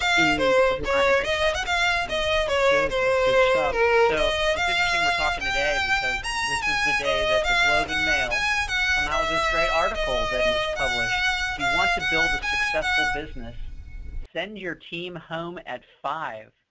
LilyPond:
\new Staff \with { instrumentName = "violin" } { \time 4/4 \tempo 4 = 145 f''4 c''4 cis''4 dis''8. fis''16 | f''4 dis''4 cis''4 c''4~ | c''4 ais'4 dis''4 f''4~ | f''4 g''2 ais''4 |
gis''4 dis''4 f''4 fis''4 | gis''4 fis''4 e''2 | dis''2 fis''2 | f''4 fis''4 gis''4 fis''4 | }